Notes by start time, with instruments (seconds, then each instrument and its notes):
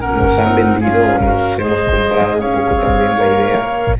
0.00 bassoon A#3, clarinet C#4, oboe A#4, flute F#5
0.41 bassoon C4, clarinet D#4
0.80 bassoon C#4, clarinet F4, oboe G#4, flute F5
1.21 clarinet F#4, oboe A#4
1.58 bassoon G#3, clarinet G#4, oboe C5, flute D#5
2.38 bassoon C#4, oboe C#5, flute F5
2.76 bassoon C4
3.17 bassoon A#3, clarinet A#4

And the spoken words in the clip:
nos han vendido o nos hemos comprado un poco también la idea